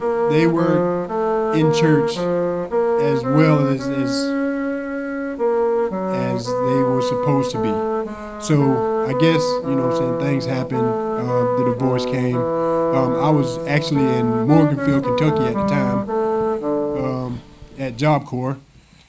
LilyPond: \new Staff \with { instrumentName = "bassoon" } { \time 4/4 \tempo 4 = 112 ais4 f4 a4 ais4 | f4 ais4 c'4 cis'4~ | cis'2 ais4 fis4 | b2 a4 gis4 |
a4 b4 e2 | a4 b4 b,4 e4~ | e2 a4 d'8 cis'8 | b8 a8 g4 a4 d4 | }